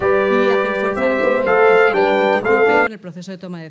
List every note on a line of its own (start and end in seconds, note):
0.00 0.95 G3
0.00 1.43 G4
0.00 0.98 B4
0.00 0.95 D5
0.95 1.19 C4
0.95 1.94 C5
0.95 1.44 E5
1.22 1.46 B3
1.45 1.92 A3
1.45 1.93 A4
1.45 1.93 F5
1.92 2.40 G3
1.92 2.41 D4
1.92 2.42 B4
1.92 2.42 G5
2.42 2.66 A3
2.42 2.65 C4
2.42 2.87 A4
2.42 2.87 F5
2.65 2.87 B3
2.65 2.87 D4